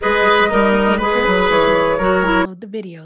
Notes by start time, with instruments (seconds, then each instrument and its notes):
0.01 bassoon G#3, clarinet G#4, oboe B4, flute D#5
0.48 bassoon G3, oboe D#4, clarinet A#4
0.97 bassoon G#3, clarinet G#4, oboe B4, flute B4
1.26 bassoon F#3
1.49 bassoon E3, flute C#5
1.97 bassoon F#3, clarinet F#4, oboe A#4
2.24 clarinet E4